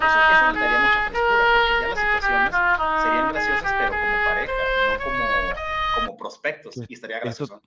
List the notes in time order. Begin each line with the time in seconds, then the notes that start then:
0.00 D#4
0.54 G#4
1.13 A#4
1.95 G#4
2.21 G4
2.52 F4
2.77 D#4
3.34 G#4
3.63 G4
3.90 G#4
4.47 C5
4.98 C#5
5.56 D#5